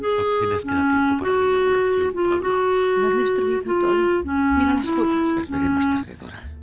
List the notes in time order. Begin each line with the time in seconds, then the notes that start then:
0.00 G#4
0.64 C#4
1.21 F#4
2.13 F4
2.40 F#4
3.65 F4
4.23 C#4
4.83 E4
5.48 C#4